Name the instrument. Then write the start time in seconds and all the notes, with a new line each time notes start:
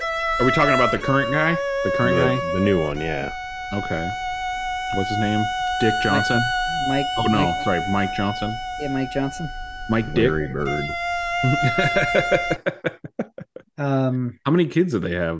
violin
0.00 E5
1.01 C#5
2.95 F#5
10.65 F5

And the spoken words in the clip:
Are we talking about the current guy? The current the, guy? the new one, yeah. Okay. What's his name? Dick Johnson? Mike. Oh no, Mike- sorry, Mike Johnson. yeah, Mike Johnson. Mike Dick. Larry Bird. Um, How many kids do they have?